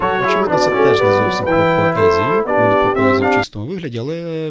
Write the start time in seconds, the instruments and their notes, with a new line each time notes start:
0.00 tuba F#3, trombone F#4, horn A4, trumpet C#5
0.23 trombone E4, horn G#4
0.46 tuba B3, trombone D4, horn F#4, trumpet D5
0.72 tuba A3, trombone C#4
0.97 tuba G3, trombone B3, horn B4
1.24 tuba F#3
1.45 tuba E3, trombone E4, trumpet G5
1.95 tuba A3, horn A4, trumpet C5
2.45 tuba B3, trombone D4, horn G4, trumpet D5
2.94 tuba C4, trombone C4, trumpet E5
3.21 trombone D4, trumpet F5